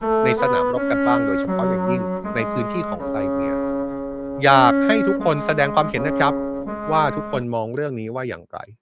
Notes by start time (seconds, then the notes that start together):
0.01 A3
0.36 B3
0.75 C#4
1.46 F#3
2.23 G#3
2.98 C#3
4.44 C#4
5.19 G#3
5.94 C#3
6.65 G#3